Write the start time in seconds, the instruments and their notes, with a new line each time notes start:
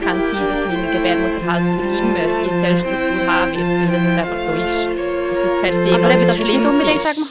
0.00 cello A#3, viola E4, violin G4 G5
0.38 viola D4
0.69 cello A3, viola E4, violin C5
1.41 cello F3, viola F4, violin A5
1.81 cello G3
2.16 cello A3
2.48 cello F3
2.83 cello C4, viola E4, violin G5
3.54 cello F3, viola F4, violin A5
3.89 viola E4, violin G5
4.22 cello A3, viola F4, violin F5
4.96 cello A#3, violin C#5
5.32 violin A#4
5.66 cello F3, violin A4 C5
6.36 cello A#3, violin A#4 C#5